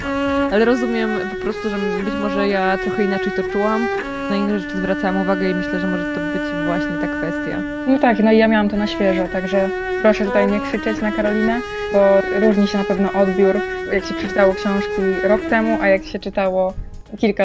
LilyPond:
\new Staff \with { instrumentName = "cello" } { \time 4/4 \tempo 4 = 120 cis'4 fis'2 gis'4 | cis'4 fis'2 g'4 | cis'4 d'2.~ | d'1~ |
d'4. e'4 fis'4.~ | fis'8 b8 cis'8 dis'8 e'8 fis'8 gis'4 | fis'4 gis'4 fis'2 | e'8 fis'8 gis'4 fis'8. e'16 dis'4 | }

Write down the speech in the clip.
ma. Ale rozumiem po prostu, że być może ja trochę inaczej to czułam, na inne rzeczy zwracałam uwagę i myślę, że może to być właśnie ta kwestia. No tak, no i ja miałam to na świeżo, także proszę tutaj nie krzyczeć na Karolinę, bo różni się na pewno odbiór, jak się przeczytało książki rok temu, a jak się czytało kilka